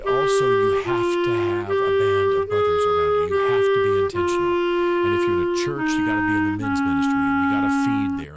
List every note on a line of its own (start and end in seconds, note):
0.04 0.84 G4
0.84 1.66 F4
1.66 2.47 G4
2.47 3.28 G#4
3.28 4.11 G4
4.12 5.75 F4
5.75 6.57 D#4
6.58 8.22 C#4